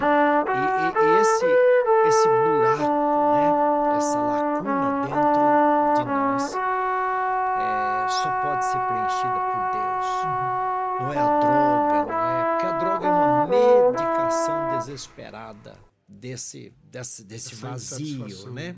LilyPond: \new Staff \with { instrumentName = "trombone" } { \time 4/4 \tempo 4 = 129 d'4 fis'4 a'4 b'4 | a'2 d'2~ | d'2 cis'4 d'4~ | d'4 cis'4 fis'2~ |
fis'1~ | fis'1 | d'2 e'2 | d'4 b4 e'2 | }